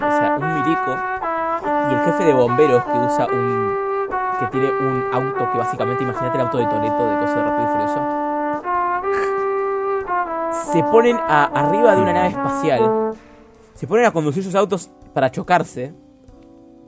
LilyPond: \new Staff \with { instrumentName = "trombone" } { \time 4/4 \tempo 4 = 146 d'4 fis'2 e'4 | d'2 fis'4 d'4 | g'2 fis'4 g'4~ | g'4 fis'4 g'4 e'4 |
d'1~ | d'4 f'4 g'2~ | g'8 f'8 e'4 d'4 e'4 | d'2 cis'4 a4 | }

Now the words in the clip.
O sea, un milico y el jefe de bomberos que usa un. que tiene un auto que básicamente, imagínate el auto de Toreto de Coso de Rápido y Furioso. Se ponen a- arriba de una nave espacial. Se ponen a conducir sus autos para chocarse.